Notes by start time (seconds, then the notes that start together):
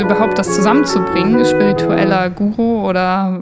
0.00 G#3 D4 F4 B4
0.22 F#3 F#4
0.44 F3 C#4 G#4 C#5
0.66 B4
0.86 F#3 F#4 A4
1.10 E3
1.29 D#3 B3 B4
1.74 E3 E4 G#4